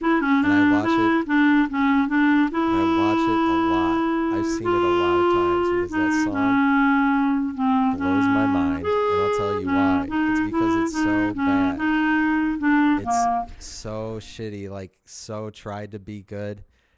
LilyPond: \new Staff \with { instrumentName = "clarinet" } { \time 4/4 \tempo 4 = 143 e'8 cis'8 d'4 e'4 d'4 | cis'4 d'4 e'2~ | e'2. f'4~ | f'2 dis'4 cis'4~ |
cis'2 c'4 cis'4~ | cis'4 gis'2 cis'4 | dis'4 e'4 dis'4 cis'4 | dis'2 d'4 ais4 | }